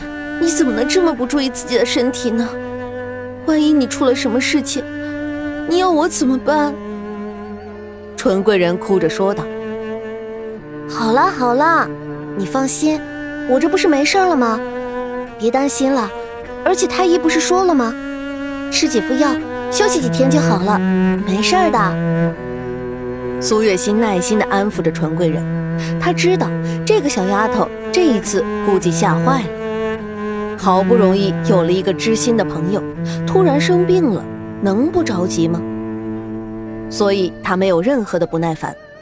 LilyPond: \new Staff \with { instrumentName = "cello" } { \time 4/4 \tempo 4 = 51 d'4 b2 cis'4 | d'4 gis2 a4~ | a4 d2 d'4 | b4 ais4 b4 cis'4 |
dis'8 b8 e8 fis8 gis8 e8 b,4 | b4 e2 b8 a8 | gis8 e8 a8 gis8 fis8 e8 d4 | e4 a,2. | }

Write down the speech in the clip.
你怎么能这么不注意自己的身体呢？万一你出了什么事情，你要我怎么办？纯贵人哭着说道：“好啦好啦，你放心，我这不是没事了吗？别担心了。”而且太医不是说了吗？吃几副药，休息几天就好了，没事儿的。苏月心耐心的安抚着纯贵人，她知道这个小丫头这一次估计吓坏了。好不容易有了一个知心的朋友，突然生病了，能不着急吗？所以她没有任何的不耐烦，